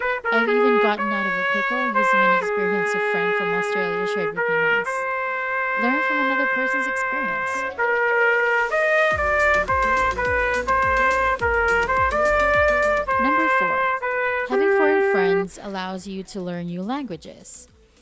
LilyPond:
\new Staff \with { instrumentName = "trumpet" } { \time 4/4 \tempo 4 = 124 b'8 ais'8 gis'4 cis''2 | c''4 gis'2.~ | gis'4 ais'4 c''2~ | c''1 |
ais'2 dis''4 d''4 | c''4 b'4 c''4. ais'8~ | ais'8 c''8 d''2 c''4~ | c''4 b'4 g'2 | }